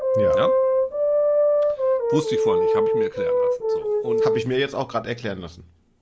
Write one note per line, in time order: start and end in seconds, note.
0.00 0.90 C5
0.91 1.77 D5
1.77 1.99 C5
1.99 2.22 A#4
2.22 3.11 A4
3.14 3.59 B4
3.60 3.81 A4
3.81 4.03 G#4
4.03 4.48 A4